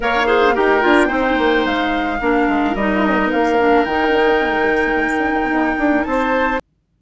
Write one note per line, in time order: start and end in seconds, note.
0.00 0.56 A#3
0.00 0.26 A#4
0.00 0.26 C#5
0.00 0.56 F5
0.26 0.54 G#4
0.26 0.54 C5
0.54 0.84 D#4
0.54 0.81 G4
0.54 1.07 A#4
0.54 1.66 G5
0.81 1.10 D4
0.81 1.07 F4
1.07 1.38 C4
1.07 2.17 D#4
1.07 2.17 C5
1.38 1.65 A#3
1.65 2.20 G#3
1.65 2.75 F5
2.20 2.48 A#3
2.20 2.76 D4
2.20 6.07 A#4
2.48 2.74 G#3
2.74 3.29 G3
2.74 3.58 D#4
2.74 3.30 D#5
3.31 3.85 A#3
3.31 3.85 F5
3.58 3.86 D4
3.85 5.49 D#3
3.85 6.60 D#4
3.85 6.03 G5
5.49 5.76 D#4
5.78 6.05 D4
6.03 6.60 C4
6.03 6.60 C5
6.03 6.58 A5